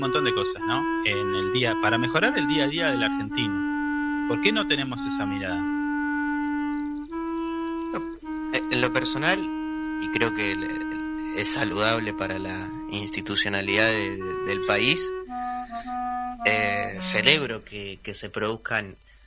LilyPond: \new Staff \with { instrumentName = "clarinet" } { \time 4/4 \tempo 4 = 110 fis'4 e'4 fis'4 e'4 | d'4 cis'4 d'2~ | d'4 cis'4 d'2~ | d'4 e'2 dis'4~ |
dis'1~ | dis'1~ | dis'4 e'4 fis'2 | b8. ais16 b4 ais4 fis4 | }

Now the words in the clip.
montón de cosas, ¿no? En el día para mejorar el día a día del argentino. ¿Por qué no tenemos esa mirada? Eh, En lo personal, y creo que el- es saludable para la institucionalidad de- del país, eh, celebro que, que se produzcan